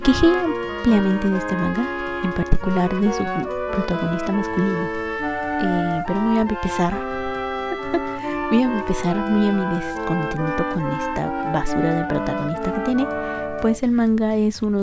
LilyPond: <<
  \new Staff \with { instrumentName = "flute" } { \time 4/4 \tempo 4 = 139 cis''2. c''4 | cis''2. fis''4 | d''4 e''4 cis''2 | fis''4 f''4 ais''4 a''4 |
g''2 a''2~ | a''4 g''2.~ | g''4 a''4 g''4 fis''4 | e''2 d''2 | }
  \new Staff \with { instrumentName = "oboe" } { \time 4/4 gis'4 ais'2 gis'4~ | gis'2 ais'8 b'8 cis''4 | b'2 a'2~ | a'2 g'4 c''4 |
e''2. d''4 | c''8 b'2~ b'8 c''4 | d''4 c''4 ais'8 a'4. | b'4 a'8 g'8 fis'2 | }
  \new Staff \with { instrumentName = "clarinet" } { \time 4/4 f'2 dis'2 | f'2 fis'2~ | fis'4 e'2. | d'2 g'4 f'4 |
g'2. f'4 | fis'4 e'2. | d'4 dis'4 e'4 d'4~ | d'4 cis'4 a2 | }
  \new Staff \with { instrumentName = "bassoon" } { \time 4/4 cis'8 c'8 ais8 gis8 g4 gis4 | cis2 fis8 gis8 ais8 fis8 | b8 a8 gis4 a2 | d'2 e'4 f'4 |
c'2 cis'4 d'4 | dis'4 e'4 e4 a4 | b4 c'4 cis'4 d'4 | g4 a4 d2 | }
>>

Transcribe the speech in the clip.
quejé ampliamente de este manga, en particular de su protagonista masculino, eh, pero muy a mi pesar, muy a mi muy a mi descontento con esta basura de protagonista que tiene, pues el manga es uno